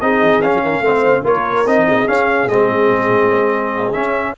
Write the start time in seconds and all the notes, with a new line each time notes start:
0.00 C4 D#4 G#4 D#5
0.41 C#4 F5
0.63 A#4
0.80 A3 C4 C5
1.24 A#3 F4 A#4 C#5
1.65 C4 D#4 D#5
1.86 G#4
2.06 C#4 F5
2.48 G#3 C4 D#5
3.92 C#4 E5